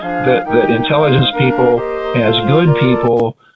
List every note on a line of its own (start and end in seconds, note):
0.00 0.44 F3
0.00 0.43 D4
0.00 0.44 G#4
0.00 0.45 F5
0.43 0.89 D#3
0.43 1.31 D#4
0.43 0.88 G4
0.43 0.89 G5
0.88 1.33 G#3
0.88 1.32 C5
0.88 1.77 F5
1.31 2.21 A#3
1.31 1.74 D4
1.31 1.75 A#4
1.74 2.18 G4
1.74 2.63 C5
1.74 2.21 D#5
2.21 2.43 A3
2.21 3.08 F4
2.21 2.65 F5
2.44 2.65 F3
2.65 3.08 A#3
2.65 2.87 A#4
2.65 3.08 D5
2.90 3.08 A4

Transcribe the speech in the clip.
that that intelligence people as good people